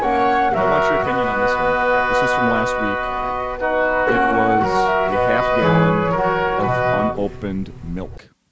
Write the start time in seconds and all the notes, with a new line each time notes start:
0.00 A#3 C#4 C#5 F#5
0.54 F#3 F#4 A#4 E5
1.02 B3 B4 D#5
3.58 D#4 F#4 B4
4.09 A#3 C#4 F#5
4.58 F#3 F#4 A#4
4.86 E5
5.10 B3 B4 D#5
5.61 E3 G#4 C#5
6.11 F#3 F#4 A#4
6.62 B2 B4 D#5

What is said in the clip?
absolutely. I want your opinion on this one. Okay. This was from last week. All right. It was a half gallon Mhm. of unopened milk